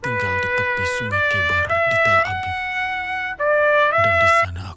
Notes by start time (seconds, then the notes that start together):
0.03 B4
1.11 D5
1.68 E5
2.24 F#5
3.38 D5
3.92 E5